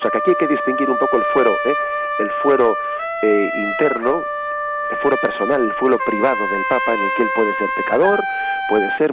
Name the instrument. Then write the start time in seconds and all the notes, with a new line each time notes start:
trumpet
0.00 D5
2.98 E5
4.01 D5
5.99 C5
8.00 G5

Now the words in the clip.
sea que aquí hay que distinguir un poco el fuero, ¿eh? el fuero eh, interno, el fuero personal, el fuero privado del Papa en el que él puede ser pecador, puede ser